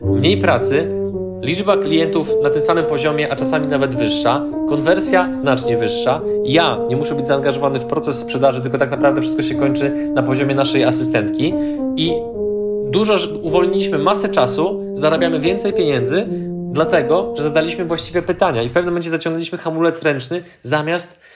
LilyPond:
\new Staff \with { instrumentName = "tuba" } { \time 4/4 \tempo 4 = 107 g,4 g4 fis4 g4 | a4 ais4 c'4 d'4 | dis'4 c'4 ais4 gis4 | ais1 |
dis'4 d'2 dis'4~ | dis'8 d'8 c'8 ais8 gis2 | g2. c'8 ais8 | a8 g8 f4 ais2 | }